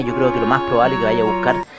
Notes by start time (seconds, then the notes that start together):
0.00 C#3 F4 C#5 G#5
0.82 F#3 F#4 A#5
1.22 F4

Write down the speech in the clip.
Yo creo que lo más probable que vaya a buscar